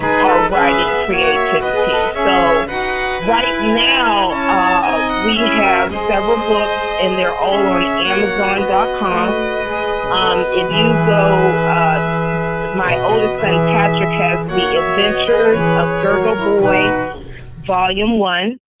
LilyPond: <<
  \new Staff \with { instrumentName = "violin" } { \time 4/4 \tempo 4 = 112 b'4 e''4~ e''16 fis''16 e''8 dis''4 | e''4 fis''4 gis''2 | a''4 gis''8 fis''8 e''4 dis''4~ | dis''2 e''4 fis''4 |
dis''1 | e''1 | dis''4 e''2 fis''8 e''8 | dis''4 cis''2 b'4 | }
  \new Staff \with { instrumentName = "oboe" } { \time 4/4 gis'8 a'8 b'4 cis''4 b'4 | cis''4 b'2. | cis''4 dis''4 gis'8 ais'8 c''4~ | c''2 cis''2 |
b'1~ | b'1~ | b'2. cis''4~ | cis''8 b'4. ais'4 fis'4 | }
  \new Staff \with { instrumentName = "saxophone" } { \time 4/4 dis'4 gis'4 fis'4~ fis'16 gis'16 a'8 | gis'4 fis'4 e'2~ | e'4 dis'4 e'8 fis'8 gis'4~ | gis'2. fis'4~ |
fis'2 gis'4 a'8 fis'8 | gis'1 | fis'4 gis'2 fis'4~ | fis'8 gis'16 a'16 gis'4 fis'8 e'8 dis'4 | }
  \new Staff \with { instrumentName = "double bass" } { \time 4/4 gis4 cis'8 b8 ais4 b4 | cis'4 dis'4 e'4 dis'4 | cis'4 c'4 cis'4 gis4~ | gis2 cis'4 ais4 |
b4 a4 gis4 b4 | e1 | b,4 e2 ais4 | b4 e4 fis4 b,4 | }
>>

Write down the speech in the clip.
our writing creativity. So Okay. right now uh, we have several books and they're all on amazon.com um, if you go uh, my oldest son patrick has the adventures of gergo boy volume one